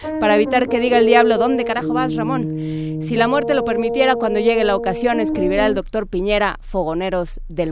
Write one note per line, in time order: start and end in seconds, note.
0.03 0.22 D#4
0.22 0.45 D4
0.45 0.67 C4
0.67 0.90 A#3
0.91 1.34 A3
1.34 1.78 A#3
1.78 3.11 D#3
3.13 5.12 A#3
5.12 5.34 D#4
5.35 5.55 D4
5.55 5.77 C4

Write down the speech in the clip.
para evitar que diga el diablo, ¿dónde carajo vas, Ramón? Si la muerte lo permitiera, cuando llegue la ocasión, escribirá el doctor Piñera, Fogoneros del